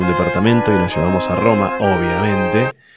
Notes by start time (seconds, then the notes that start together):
0.00 F4 C5 G#5
0.44 D4 B4
0.90 C4 D#4 C5
1.34 F4
1.80 D#4 G4 A#4 G5
2.27 G#4 C5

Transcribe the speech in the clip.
un departamento y nos llevamos a Roma, obviamente.